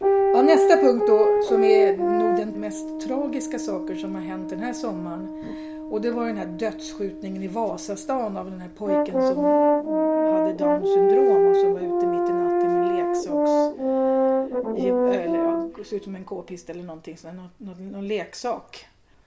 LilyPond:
\new Staff \with { instrumentName = "horn" } { \time 4/4 \tempo 4 = 122 g'2 gis'4 g'4 | f'4 dis'2.~ | dis'1~ | dis'1~ |
dis'2 d'8 c'8 d'4 | dis'4. d'8 g'2 | f'2. d'4 | c'4. b16 a16 b4 e'4 | }